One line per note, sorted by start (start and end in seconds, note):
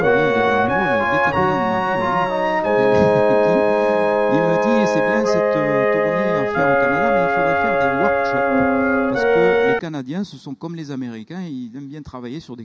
0.00 0.66 A#3
0.00 0.99 F#4
0.00 2.61 C#5
0.00 0.68 F#5
0.67 1.32 C#4
0.67 1.32 G#5
0.99 1.32 F4
1.32 2.63 F#3
1.32 1.99 F#4
1.32 2.62 A#5
2.00 2.29 F4
2.29 5.22 D#4
2.63 6.54 G#3
2.63 6.55 C5
2.63 5.24 G#5
5.24 9.15 G#4
5.24 6.53 D#5
6.53 8.50 C#4
6.53 9.79 C#5
6.53 9.14 F5
8.50 9.14 C4
9.14 9.79 A#3
9.14 9.79 A#4
9.14 9.79 F#5